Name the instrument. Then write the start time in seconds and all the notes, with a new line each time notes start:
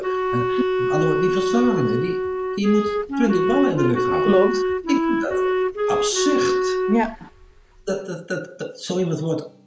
clarinet
0.00 F#4
2.60 G#4
3.08 C#4
3.27 F#4
3.74 F4
3.93 F#4
4.83 E4
5.26 F#4
5.74 G#4
6.12 F#4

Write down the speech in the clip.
En, die verzorgende, die, die moet twintig ballen in de lucht houden. Klopt. Ik vind dat absurd. Ja. Dat, dat, dat, dat zo iemand wordt,